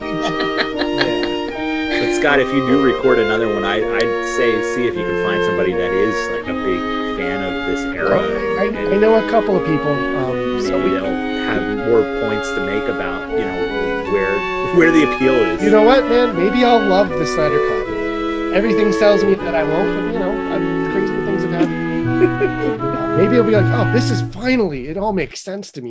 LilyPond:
<<
  \new Staff \with { instrumentName = "oboe" } { \time 4/4 \tempo 4 = 79 dis''4 ais''4 g''4 dis''4 | f''8 dis''8 cis''4. c''4 cis''8~ | cis''8 dis''4 f''4 dis''8 cis''8 b'8~ | b'8 cis''4 dis''8 e''8 fis''4 f''8~ |
f''4. fis''4 a''4 gis''8~ | gis''8 fis''8 e''8 fis''4 d''4 e''8~ | e''8 cis''4 b'4 a'4.~ | a'8 gis'8 fis'4 e'4 fis'4 | }
  \new Staff \with { instrumentName = "viola" } { \time 4/4 ais'2. c''4~ | c''4 ais'4. a'4 ais'8~ | ais'8 gis'2 ais'4 gis'8~ | gis'4 fis'4. gis'4.~ |
gis'4. a'8 b'8 cis''4 d''8 | e''8 a'8 b'8 cis''4 b'4.~ | b'8 a'4 gis'4 fis'4.~ | fis'8 e'4 dis'8 e'2 | }
  \new Staff \with { instrumentName = "viola" } { \time 4/4 g'4 f'4 dis'8 f'8 g'4 | f'1~ | f'8 dis'4 cis'4 ais4 dis'8~ | dis'8 cis'4 b8 cis'8 dis'4 cis'8~ |
cis'2~ cis'8 fis'4. | e'8 d'4 cis'4 fis'4 e'8~ | e'4. d'4 cis'4 b8~ | b4.~ b16 a16 gis4 cis'4 | }
  \new Staff \with { instrumentName = "tuba" } { \time 4/4 dis'4 d'4 dis'8 d'8 c'8 ais8 | a4 ais4. f4 ais8~ | ais8 c'4 cis'4 g4 gis8~ | gis8 ais4 b4 c'4 cis'8~ |
cis'4. a8 gis8 fis4 b8 | cis'8 d'8 cis'8 b8 ais8 b8 a8 gis8~ | gis8 a8 gis8 fis8 f8 fis8 e8 dis8 | e4 b,4 cis8 b,8 ais,4 | }
>>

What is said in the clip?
Yeah. But Scott, if you do record another one, I I'd say see if you can find somebody that is like a big fan of this Oh, era, I, and, I, and I know a couple of people. Um, maybe so we- they'll have more points to make about you know where where the appeal is. you know what, man? Maybe I'll love the Snyder cut. Everything tells me that I won't, but you know, I, crazier things have happened. Who knows? Uh, maybe it'll be like, oh, this is finally, it all makes sense to me